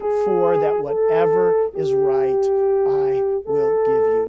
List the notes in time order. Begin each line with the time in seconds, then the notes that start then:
0.00 G#4
0.86 A4
1.74 G4
3.45 A4